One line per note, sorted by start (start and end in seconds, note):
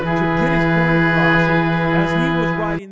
0.00 2.78 E3
0.00 2.79 E4
0.00 2.79 G#4
0.00 2.77 B4